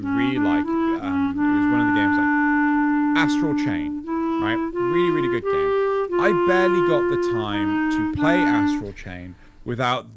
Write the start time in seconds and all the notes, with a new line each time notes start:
0.00 C#4
0.32 D4
0.63 E4
1.00 C#4
1.33 D4
4.04 E4
4.72 F4
5.42 G4
6.08 F4
7.48 D#4
8.14 D4